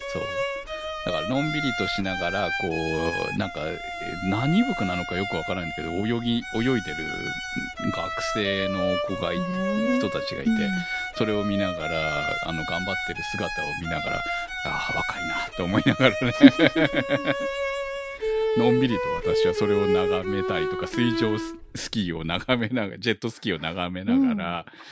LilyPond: \new Staff \with { instrumentName = "violin" } { \time 4/4 \tempo 4 = 89 cis''4 dis''4 f''4 g''4 | gis''4 f''2.~ | f''4. fis''2 e''8~ | e''8 d''4 cis''2 fis''8~ |
fis''8 dis''4 f''4 fis''4 gis''8~ | gis''8 f''4 fis''4 f''8 dis''4~ | dis''4 cis''2 a'4 | b'8 a'8 gis'4 fis'4 e'4 | }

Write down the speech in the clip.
そう。だから、のんびりとしながら、こう、なんか、え何部なのかよくわからないんだけど、泳ぎ、泳いでる学生の子がい、へー人たちがいて、うんそれを見ながら、あの、頑張ってる姿を見ながら、ああ、若いな、と思いながらね。のんびりと私はそれを眺めたりとか、水上ススキーを眺めながら、ジェットスキーを眺めながら、